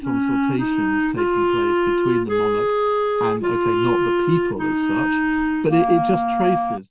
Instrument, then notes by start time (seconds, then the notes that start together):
clarinet
0.00 C#4
0.57 D#4
1.14 F4
2.26 G#4
3.40 F4
4.56 D#4
5.68 A#3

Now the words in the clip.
consultations taking place between the monarch and okay, not the people as such, but it, it just traces